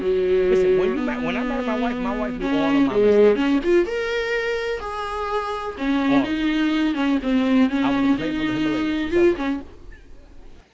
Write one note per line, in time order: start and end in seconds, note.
0.00 0.95 F#3
0.95 2.39 B3
2.40 2.88 C#4
2.90 3.35 G#3
3.35 3.59 C#4
3.63 3.86 F4
3.86 4.80 A#4
4.80 5.76 G#4
5.77 6.23 C#4
6.23 6.94 D#4
6.94 7.18 C#4
7.22 7.69 C4
7.69 8.17 C#4
8.18 9.11 D#4
9.11 9.35 F4
9.36 9.60 C#4